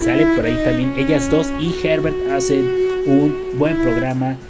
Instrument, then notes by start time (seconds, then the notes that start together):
viola
0.01 E4
0.41 D#4
0.81 C#4
1.63 F#4
3.64 E4